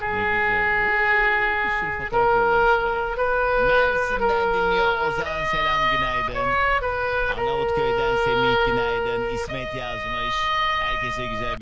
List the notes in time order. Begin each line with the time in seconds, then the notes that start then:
0.00 G#4
2.11 A#4
3.17 B4
4.20 A#4
5.24 D#5
6.33 C#5
6.81 B4
7.36 A#4
9.48 D#5